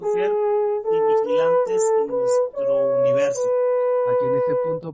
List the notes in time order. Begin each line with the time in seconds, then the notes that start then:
0.01 G#4
0.84 A4
1.25 B4
1.66 A4
2.09 B4
2.53 C#5
3.35 B4